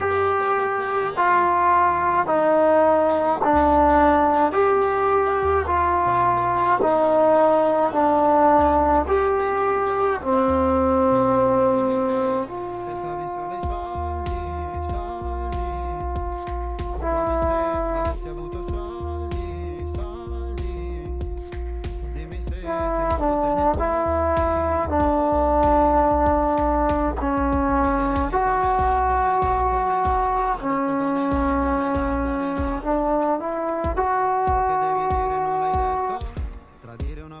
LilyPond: \new Staff \with { instrumentName = "trombone" } { \time 4/4 \tempo 4 = 53 g'4 f'4 dis'4 d'4 | g'4 f'4 dis'4 d'4 | g'4 c'2 f'4~ | f'2. e'4 |
f'1 | e'8 d'8 e'4 d'2 | cis'4 fis'2 cis'4~ | cis'4 d'8 e'8 fis'2 | }